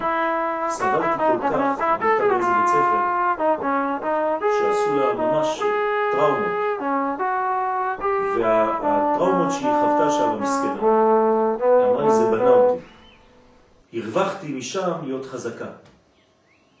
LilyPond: \new Staff \with { instrumentName = "trombone" } { \time 4/4 \tempo 4 = 150 e'2 fis'8 e'8 dis'8 cis'16 c'16 | cis'8 e'8 a'8 gis'16 fis'16 f'2~ | f'8 dis'8 cis'4 dis'4 gis'4~ | gis'4 dis'4 gis'2~ |
gis'4 cis'4 fis'2 | g'4 e'4 d'4 cis'4 | d'2 cis'4 a4~ | a4 b4 a4 b4 | }